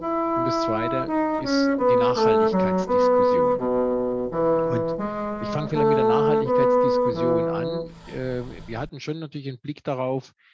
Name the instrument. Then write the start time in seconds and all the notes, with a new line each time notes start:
bassoon
0.00 E4
1.07 D#4
1.43 C#4
1.77 B3
2.15 A3
2.51 F#3
2.86 B3
3.57 B2
4.31 E3
4.97 G#3
5.73 A3
6.44 B3
7.13 E3